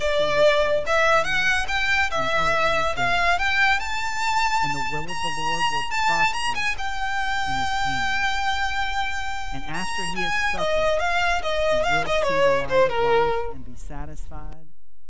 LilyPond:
\new Staff \with { instrumentName = "violin" } { \time 4/4 \tempo 4 = 142 d''2 e''4 fis''4 | g''4 e''2 f''4 | g''4 a''2. | ais''2 a''4 ais''8 gis''8 |
g''1~ | g''2. ais''4 | gis''4 dis''4 f''4 dis''4 | f''8 dis''8 cis''4 c''8 ais'4. | }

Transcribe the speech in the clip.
see his offspring and prolong his days. And the will of the Lord will prosper in his hand. And after he has suffered, he will see the light of life and be satisfied.